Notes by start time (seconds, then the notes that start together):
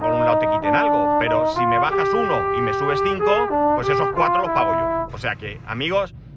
0.00 D#4
0.62 D4
1.24 D#4
1.55 F4
1.90 G4
3.19 G#4
3.49 D4
3.82 G4
4.15 F4
4.44 E4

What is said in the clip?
por un lado te quiten algo, pero si me bajas uno y me subes cinco, pues esos cuatro los pago yo. O sea que, amigos,